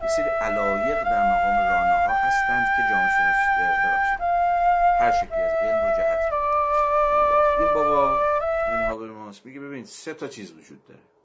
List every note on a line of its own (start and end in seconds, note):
0.00 1.03 E5
1.03 2.07 F5
2.07 4.18 G5
4.19 5.24 F5
5.30 6.30 E5
6.30 8.39 D5
8.39 8.92 E5